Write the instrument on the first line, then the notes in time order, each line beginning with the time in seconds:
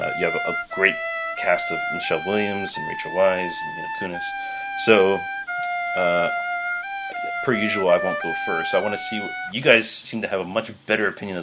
trumpet
0.00 F5
0.70 E5
1.35 F5
2.02 G5
2.73 A5
4.11 G5
5.46 F5
6.82 G5
7.13 F5
7.50 E5
7.87 D5
8.20 G5
8.82 F#5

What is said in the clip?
you have a, a great cast of Michelle Williams and Rachel Weisz and Mila Kunis. So, uh, per usual, I won't go first. I want to see what you guys seem to have a much better opinion of